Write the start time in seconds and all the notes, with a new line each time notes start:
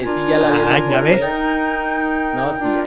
0.00 D4 F4 A#4 G#5
1.17 D#4 G5
2.59 D4 F4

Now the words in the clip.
sí, ya la vi. Ah, ya ves. No, sí, ya,